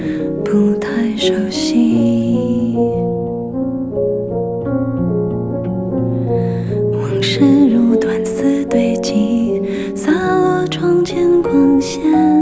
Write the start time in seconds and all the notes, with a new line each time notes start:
0.00 D#3
0.36 G#3
1.17 C#4
1.53 D#4
1.94 C#4
2.33 B3
2.73 A#3
3.53 C4
3.90 G#3
4.30 A#3
4.69 C4
5.07 G#3
5.50 C#4
5.91 C4
6.26 A#3
6.69 G#3
7.09 G3
7.88 A3
8.67 A#3
9.45 G3
10.22 D#3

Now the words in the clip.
不太熟悉。往事如断丝堆积，洒落窗前光线